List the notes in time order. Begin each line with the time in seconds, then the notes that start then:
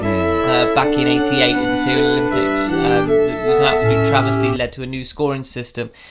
0.00 C#4 E4 A4 E5
0.79 D4 F#5
1.17 C#4
1.53 B3 B4
1.93 A3
2.30 G3 E5
2.66 E3 G4 F#5
2.88 G5
3.06 A3 A4 E5
3.44 B3
3.81 A2 C#4
4.20 G4